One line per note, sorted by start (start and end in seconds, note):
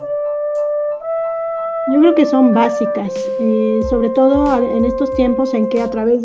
0.00 1.00 D5
1.00 2.02 E5
2.02 3.04 D5
3.05 6.10 C5